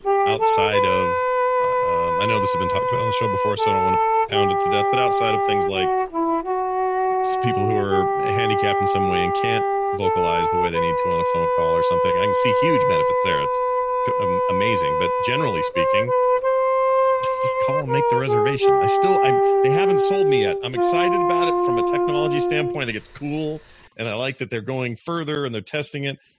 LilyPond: \new Staff \with { instrumentName = "saxophone" } { \time 4/4 \tempo 4 = 84 g'8 a'8 b'2.~ | b'4 a'4 g'2 | fis'8 e'8 fis'2 g'4~ | g'2 a'4 b'4~ |
b'1~ | b'2 c''8 b'8 c''4~ | c''4 ais'8 gis'8 g'2~ | g'4 f'2. | }